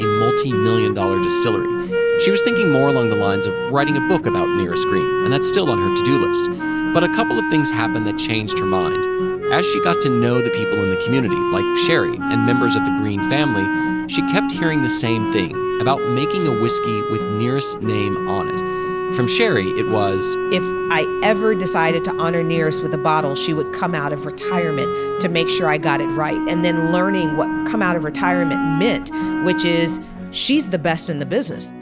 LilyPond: \new Staff \with { instrumentName = "clarinet" } { \time 4/4 \tempo 4 = 64 gis'8 fis'8 f'4 ais'2 | dis'8 f'8 fis'4 f'4 dis'4~ | dis'4 fis'4 gis'4 ais'4 | f'4 cis'4 dis'4 cis'8 dis'8 |
e'8 fis'8 gis'2 fis'4~ | fis'1~ | fis'2 gis'4 fis'8 e'8 | dis'2 cis'4 dis'4 | }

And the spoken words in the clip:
a multi million dollar distillery. She was thinking more along the lines of writing a book about Nearest Green, and that's still on her to do list. But a couple of things happened that changed her mind. As she got to know the people in the community, like Sherry and members of the Green family, she kept hearing the same thing about making a whiskey with Nearest's name on it. From Sherry, it was If I ever decided to honor Nearest with a bottle, she would come out of retirement to make sure I got it right. And then learning what come out of retirement meant, which is she's the best in the business.